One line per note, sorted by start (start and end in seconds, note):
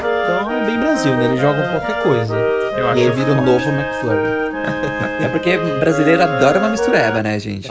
0.00 0.23 A#3
0.00 0.45 G#4
0.00 0.46 D5
0.00 0.44 F5
0.23 0.46 G#3
0.44 0.92 D#4
0.44 0.90 A#4
0.44 1.81 D#5
0.44 1.34 G5
0.90 1.15 C4
0.90 1.35 D#4
1.15 1.37 A#3
1.36 1.56 G#3
1.36 1.80 C5
1.36 2.27 F5
1.56 1.78 F3
1.80 2.25 A#3
1.80 2.01 A#4
1.80 2.26 D5
2.01 2.24 G#4
2.27 2.71 D#3
2.27 2.73 G4
2.27 2.72 A#4
2.27 3.15 D#5
2.71 2.93 G#3
2.71 3.17 G#4
2.71 2.95 C5
2.94 3.14 A#3
2.94 3.17 C#5
3.14 3.37 C4
3.14 5.42 D#4
3.14 3.39 D#5
3.14 4.06 G#5
3.39 3.62 C#4
3.39 3.59 C#5
3.59 4.06 D#4
3.59 4.04 C5
4.06 4.52 D#3
4.06 4.51 A#4
4.06 4.51 G5
4.51 5.87 G#3
4.51 5.87 C5
4.51 5.41 G#5
5.43 6.78 G#4
5.43 5.88 D#5
5.87 6.28 C#4
5.87 7.21 C#5
5.87 6.77 F5
6.28 6.73 C4
6.76 7.21 A#3
6.76 7.21 A#4
6.76 7.21 F#5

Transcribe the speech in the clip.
Então é bem Brasil, né? Eles jogam qualquer coisa. Eu e acho aí vira o novo McFlurry. É porque brasileiro adora uma mistureba, né, gente?